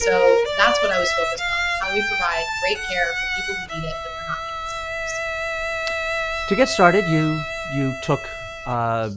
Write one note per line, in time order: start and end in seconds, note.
0.00 0.45 A#4
0.45 0.91 D5
0.91 1.37 E5
1.37 1.82 F5
1.82 2.28 G5
2.31 2.75 A5
2.75 3.67 F#5
3.68 8.76 E5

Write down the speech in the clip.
so that's what I was focused on. How do we provide great care for people who need it that they're not getting else? To get started, you you took uh,